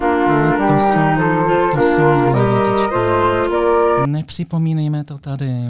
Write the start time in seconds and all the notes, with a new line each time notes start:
0.00 A#3 D4 F4 A#4
0.28 A3
0.57 G3 G4
0.87 D#4
1.15 F3 A4 C5
1.45 F4
1.72 A#3 D4 F4 A#4
2.32 G3 G4 A#4 D#5
2.89 A3 F4 C5
3.49 A#3 A#4 D5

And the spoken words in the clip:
No ale to jsou, to jsou zlé větičky. Nepřipomínejme to tady.